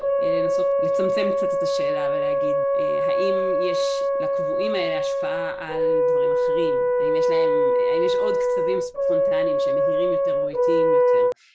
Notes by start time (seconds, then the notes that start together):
0.00 C#5
5.69 B4
8.94 C#5
10.53 B4